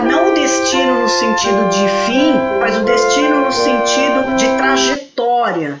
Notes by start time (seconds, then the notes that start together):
0.00 E4 G4 C5 G5
0.71 F4 A5
1.42 G3 D5 G5
2.12 C4 E4 C5
2.49 G3
2.82 A3 F4 F5
3.21 G5
3.53 A#3 D5
4.26 C4 E4 C5
4.60 G4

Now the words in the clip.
não o destino no sentido de fim, mas o destino no sentido de trajetória.